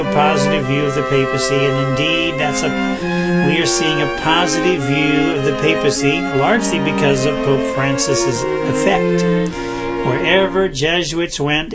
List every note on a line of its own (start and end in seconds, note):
0.00 0.60 G3
0.00 2.38 G4
0.00 0.59 B4
0.00 0.62 D5
0.60 2.38 C4
0.60 3.59 C5
0.60 2.38 E5
2.38 2.65 G#3
2.38 2.97 C4
2.38 2.98 F5
2.65 2.95 G3
2.98 3.55 F3
2.98 4.17 F4
2.98 3.60 G#5
3.55 4.15 A#3
3.55 4.18 C#5
3.55 4.79 G5
4.20 4.76 C4
4.20 4.74 D#4
4.20 6.55 G#4
4.74 5.34 C#4
4.74 5.35 C#4
4.74 5.34 F5
5.34 5.95 G#3
5.34 5.95 C4
5.34 5.94 D#5
5.95 7.13 C#4
5.95 6.54 C#4
5.95 6.58 F5
6.54 7.13 G3
6.54 7.14 A#4
6.54 7.74 D#5
7.13 7.74 A3
7.13 7.73 C4
7.13 8.04 C5
7.74 8.34 A#3
7.74 8.05 C#4
7.74 8.33 C#5
8.04 8.36 F4
8.04 8.90 A#4
8.33 8.92 D#3
8.33 8.61 F#4
8.33 9.49 C5
8.61 8.91 C4
8.90 9.49 F3
8.90 9.23 F4
8.90 9.50 A4
9.23 9.52 D#4
9.49 10.68 A#2
9.49 10.73 C#4
9.49 10.70 F4
9.49 10.68 A#4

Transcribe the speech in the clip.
a positive view of the papacy, and indeed, that's a we are seeing a positive view of the papacy, largely because of Pope Francis's effect. Wherever Jesuits went,